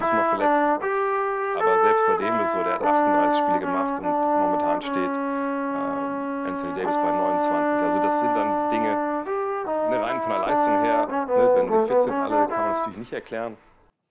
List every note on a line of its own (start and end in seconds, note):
0.00 0.39 E4
0.39 0.80 D4
0.81 1.59 G4
1.59 2.19 A4
2.20 2.81 E4
2.82 3.61 D4
3.61 4.01 C#4
4.02 4.82 D4
4.82 6.83 C#4
6.85 9.25 D4
9.25 9.66 G4
9.66 10.06 D#4
10.06 10.46 E4
10.48 11.08 D4
11.10 11.27 C#4
11.27 11.67 B3
11.69 11.87 A3
11.87 12.07 B3
12.08 12.29 C#4
12.29 12.49 D4
12.50 12.90 E4